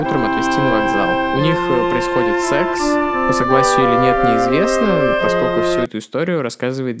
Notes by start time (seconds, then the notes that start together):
0.00 C3 E4 C5 G5
1.36 F3 F4 A5
2.12 F4
2.41 E4
2.78 D4 D5
3.12 C4
3.47 B3 G4 G5
3.81 F5
4.15 C4
4.49 C5 D#5
4.86 D5
5.18 F3 G#4 D#5
5.53 F4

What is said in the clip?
утром отвезти на вокзал. У них э, происходит секс, по согласию или нет, неизвестно, поскольку всю эту историю рассказывает